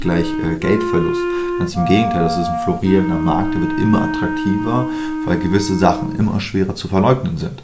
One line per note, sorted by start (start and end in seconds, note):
0.00 0.57 D#4
0.60 1.71 F4
1.71 2.81 A#3
2.81 6.21 D#4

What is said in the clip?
gleich äh, Geldverlust. Ganz im Gegenteil, das ist ein florierender Markt, der wird immer attraktiver, weil gewisse Sachen immer schwerer zu verleugnen sind.